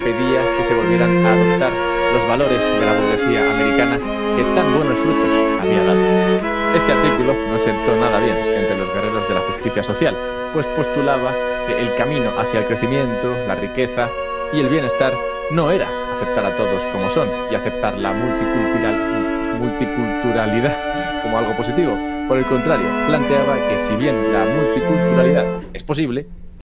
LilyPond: <<
  \new Staff \with { instrumentName = "violin" } { \time 4/4 \tempo 4 = 75 cis''4 c''4 cis''4 dis''8 f''16 fis''16 | f''4 dis''4 cis''4 dis''4 | e''4 cis''2. | dis''1~ |
dis''4. cis''2 dis''8~ | dis''2~ dis''8 e''4.~ | e''8 fis''2.~ fis''8 | e''4 d''4 cis''4 c''4 | }
  \new Staff \with { instrumentName = "violin" } { \time 4/4 ais'4. a'8 ais'4 gis'4~ | gis'4. fis'8 e'4 a'4 | b'4 a'2 cis''4 | b'1~ |
b'4. cis''2 b'8~ | b'2~ b'8 a'4.~ | a'1 | b'2 a'2 | }
  \new Staff \with { instrumentName = "viola" } { \time 4/4 f'2. dis'4 | cis'4 c'4 cis'4 fis'4 | e'2. fis'4~ | fis'1~ |
fis'1~ | fis'2~ fis'8 e'4.~ | e'8 d'2.~ d'8 | b2 e'4 a4 | }
  \new Staff \with { instrumentName = "cello" } { \time 4/4 ais4 f4 ais4 c'4 | cis'4 gis4 a4 fis4 | gis4 a2 ais4 | b1~ |
b4. ais2 b8~ | b2~ b8 c'4 cis'8~ | cis'8 d'2.~ d'8 | gis2 a4 f4 | }
>>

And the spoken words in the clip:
pedía que se volvieran a adoptar los valores de la burguesía americana que tan buenos frutos había dado. Este artículo no sentó nada bien entre los guerreros de la justicia social, pues postulaba que el camino hacia el crecimiento, la riqueza y el bienestar no era aceptar a todos como son y aceptar la multicultural, multiculturalidad como algo positivo. Por el contrario, planteaba que si bien la multiculturalidad es posible,